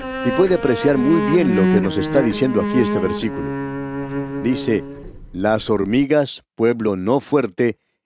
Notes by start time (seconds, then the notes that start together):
0.00 C4
0.48 A#3
0.93 G#3
1.38 F#3
1.86 D#3
2.30 G#3
3.21 C#3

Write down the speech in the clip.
y puede apreciar muy bien lo que nos está diciendo aquí este versículo. Dice, las hormigas, pueblo no fuerte,